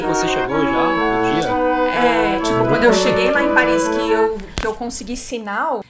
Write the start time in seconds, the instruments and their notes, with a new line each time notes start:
0.00 bassoon D#4, clarinet F#4, oboe A#4, flute F#5
0.26 oboe C5
0.48 bassoon C#4, clarinet E4, oboe C#5, flute G#5
0.72 bassoon B3
0.94 bassoon A3, flute F#5
1.43 bassoon B3, clarinet D#4, oboe B4
1.91 bassoon E3, clarinet E4, flute G#5
2.15 flute F#5
2.38 bassoon A3, oboe C#5, flute E5
2.63 bassoon G#3, oboe B4
2.84 bassoon F#3, clarinet F#4, oboe A4, flute D5
3.33 bassoon G#3, clarinet E4, oboe B4
3.61 bassoon E3
3.78 bassoon A3, flute C#5
4.05 oboe A4